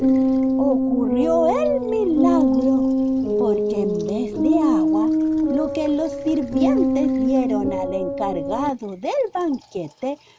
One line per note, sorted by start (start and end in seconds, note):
0.00 1.06 C4
1.06 2.15 B3
2.16 3.23 C4
3.23 4.32 G#3
4.35 5.42 D#4
5.42 6.52 C#4
6.52 7.61 C4
7.63 8.69 C#4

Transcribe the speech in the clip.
Ocurrió el milagro, porque en vez de agua, lo que los sirvientes dieron al encargado del banquete